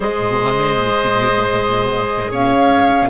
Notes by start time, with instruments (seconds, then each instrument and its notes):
0.00 bassoon G#3, clarinet G#4, oboe C5, flute D#5
2.31 bassoon C#4, oboe C#5, flute F5